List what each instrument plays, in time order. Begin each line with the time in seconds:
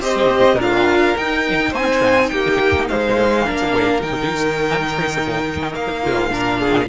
0.00 cello C4, viola G4, violin C5 D#5
0.55 cello D4, viola F4, violin A#4
0.61 violin F5
1.17 cello D#4, viola D#4, violin G5
1.70 cello C4, violin C5 G#5
2.28 cello A#3, violin G4 G5
2.88 cello G#3, violin C5 F5
3.45 cello A#3, viola D4, violin A#4
4.00 cello D#3, viola D#4, violin G5
5.74 cello A#3, violin F5
6.01 violin F4
6.30 cello A#2, viola D4, violin A#4
6.59 violin G#4